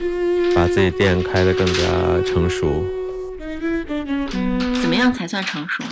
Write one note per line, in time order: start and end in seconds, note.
0.00 0.87 F4
0.90 3.38 F#4
3.39 3.61 D#4
3.61 3.84 E4
3.88 4.06 D4
4.06 4.29 C#4
4.32 5.18 B3